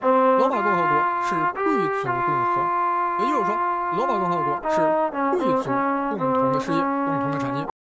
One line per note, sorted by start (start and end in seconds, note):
0.02 0.52 C4
0.52 1.54 F4
1.55 2.05 G4
2.05 4.62 F4
4.63 5.12 D#4
5.12 5.38 C#4
5.39 5.64 C4
5.65 6.17 C#4
6.17 6.65 C4
6.65 7.67 C#4